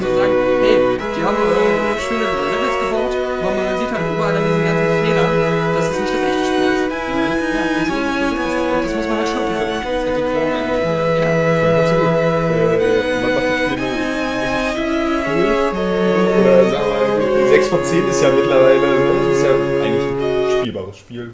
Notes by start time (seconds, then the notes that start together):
0.00 B2 D#4 F#4 B4
0.98 G#3 G#4 B4 E5
1.96 A#3 F#4 C#5
2.94 B3 B4 D#5
3.93 E3 G#4 E5
5.91 D#4 F#4 F#5
6.89 E4 G#5
7.39 D#4
7.88 C#4 C#5
8.36 B3
8.84 A3 F#5
9.83 B3 D#4 B4
10.34 E5
10.83 E3 G#4
12.78 B3 D#4 F#5
13.76 C4 D#5 G#5
14.74 C#4 E4 E5
15.24 G#4 C#5
15.71 F#3 A4 D#5
16.74 G#3 G#4 C5
17.19 F#4 C#5
17.69 C#3 F4 G#4
20.18 F#4 D#5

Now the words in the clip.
so sagen, hey, die haben äh, schöne Levels gebaut, aber man sieht halt überall an diesen ganzen Fehlern, dass das nicht das echte Spiel ist. Mhm. Ja, und so, so wirkt das halt. Das muss man halt schlucken können. Das ist halt die Chrome Engine, ja. Ja, Stimmt, kannst du gut. Äh, und was macht das Spiel nun wirklich cool? So, oder sagen wir mal, gut, 6 von 10 ist ja mittlerweile, ne? Das ist ja eigentlich ein spielbares Spiel.